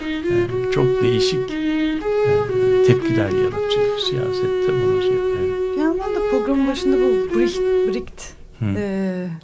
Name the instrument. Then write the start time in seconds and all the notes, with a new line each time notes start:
viola
0.00 D#4
0.23 F4
0.49 F#4
1.49 D#4
2.01 G#4
2.48 F#4
3.01 E4
3.26 F#4
3.52 G#4
4.02 F#4
6.01 G#4
6.55 C#4
6.76 F#4
7.29 F4
7.52 F#4